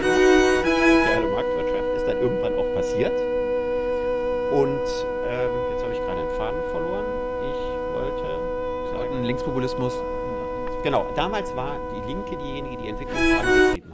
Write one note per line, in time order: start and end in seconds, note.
0.00 0.63 D#4
0.00 0.62 F#4
0.00 13.76 B4
0.00 0.64 F#5
0.63 1.26 E4
0.63 1.24 G#5
1.24 13.12 B3
1.24 13.13 D#4
1.24 13.12 F#5
13.12 13.43 E4
13.12 13.42 G#5
13.42 13.76 D#4
13.42 13.74 F#4
13.42 13.74 F#5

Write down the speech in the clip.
gemacht, ne? soziale Marktwirtschaft, ist dann irgendwann auch passiert. Und ähm, jetzt habe ich gerade einen Faden verloren. Ich wollte. Wir wollten Linkspopulismus. Genau, damals war die Linke diejenige, die Entwicklung vorangetrieben